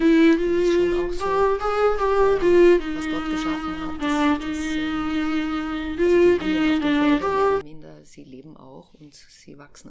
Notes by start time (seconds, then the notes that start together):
0.00 E4
0.38 F4
1.19 G4
1.60 G#4
1.98 G4
2.41 F4
2.79 D#4
3.99 D4
4.39 D#4
5.98 F4
6.41 D#4
6.80 D4
7.21 G4